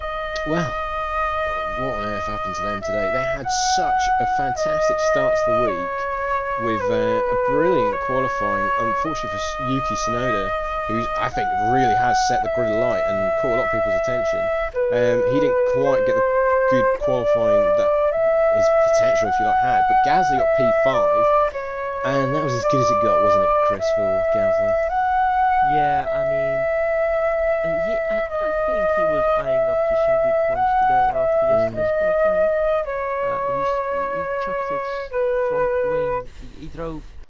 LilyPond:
\new Staff \with { instrumentName = "flute" } { \time 4/4 \tempo 4 = 53 dis''2~ dis''8 e''8 fis''4 | dis''4 cis''4 b'4 cis''4 | dis''2 fis''4 e''4~ | e''4 b'4 c''4 d''4 |
e''4 fis''4 e''8 d''8 cis''4 | d''4 e''4 fis''4 e''4~ | e''4 dis''4 e''4 fis''8 e''8 | dis''4 cis''2 b'4 | }